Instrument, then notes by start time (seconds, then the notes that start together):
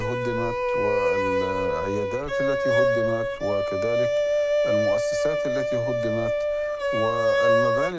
violin
0.00 B4
2.27 C#5
3.40 D5
6.79 C#5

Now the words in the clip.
هدمت والعيادات التي هدمت وكذلك المؤسسات التي هدمت والمباني